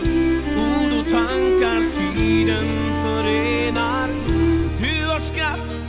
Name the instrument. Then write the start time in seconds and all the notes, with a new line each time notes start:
viola
0.00 E4
0.43 D4
1.05 E4
1.30 F#4
1.70 E4
1.92 D4
2.15 E4
2.58 D4
4.26 E4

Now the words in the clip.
Ord och tankar tiden förenar. Du har skratt,